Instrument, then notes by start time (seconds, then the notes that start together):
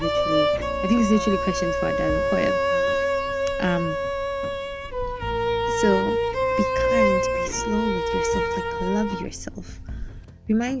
violin
0.00 D5
0.61 C#5
4.91 B4
5.19 A#4
6.33 C5
7.51 A#4